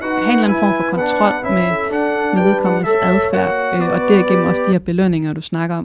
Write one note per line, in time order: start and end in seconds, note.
0.00 0.47 D#4
0.00 0.47 F#4
0.00 1.66 B4
0.00 0.46 F#5
0.46 0.94 E4
0.46 0.93 G#5
0.94 1.41 B3
0.94 1.42 D4
0.94 1.44 F#5
1.42 1.90 C#4
1.42 1.88 E4
1.42 1.91 E5
1.67 2.36 A4
1.88 2.83 D4
1.88 2.37 D4
1.88 2.36 F#5
2.36 2.85 G3
2.36 2.83 B4
2.36 2.60 G5
2.64 2.83 F#5
2.83 3.30 A3
2.83 3.32 A4
2.83 3.79 C#5
2.83 3.30 E5
3.30 3.77 A#3
3.30 4.27 F#4
3.30 3.80 F#5
3.77 4.71 B3
3.77 4.73 B4
3.77 4.73 D5
4.28 4.73 G4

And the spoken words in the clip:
have en eller anden form for kontrol med, med vedkommendes adfærd, øh, og derigennem også de her belønninger, du snakker om.